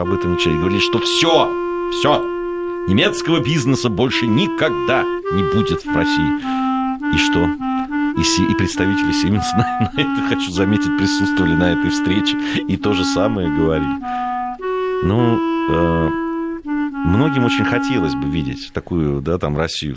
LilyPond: \new Staff \with { instrumentName = "clarinet" } { \time 4/4 \tempo 4 = 103 f'1~ | f'2. e'4 | f'4 g'4 d'4 c'4 | d'4 c'8 d'8 e'4 d'4 |
b4 cis'4 d'2~ | d'2 cis'4 d'8 cis'8 | b4 fis'4 e'2~ | e'8 d'8 cis'2. | }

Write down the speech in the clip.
об этом не говорили, что все, все, немецкого бизнеса больше никогда не будет в России. И что? И, и представители Сименса на, на это, хочу заметить, присутствовали на этой встрече и то же самое говорили. Ну, многим очень хотелось бы видеть такую, да, там, Россию,